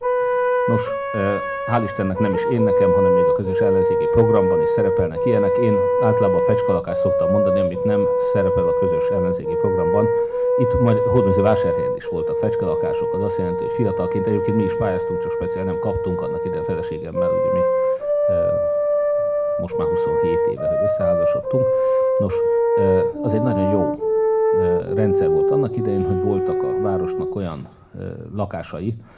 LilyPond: \new Staff \with { instrumentName = "horn" } { \time 4/4 \tempo 4 = 70 b'4 cis''4. b'16 ais'16 b'4 | ais'2 b'2 | cis''4 b'2 ais'4 | b'2 ais'2~ |
ais'1 | c''4 d''2 ais'4 | dis''8 d''8 c''4 ais'4 d'4 | a'4 g'4 fis'2 | }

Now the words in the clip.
Nos, hál' Istennek nem is én nekem, hanem még a közös ellenzéki programban is szerepelnek ilyenek. Én általában a fecskalakást szoktam mondani, amit nem szerepel a közös ellenzéki programban. Itt majd Hódműző vásárhelyen is voltak fecskalakások, az azt jelenti, hogy fiatalként egyébként mi is pályáztunk, csak speciál nem kaptunk annak ide feleségemmel, ugye mi most már 27 éve, hogy összeházasodtunk. Nos, az egy nagyon jó rendszer volt annak idején, hogy voltak a városnak olyan lakásai,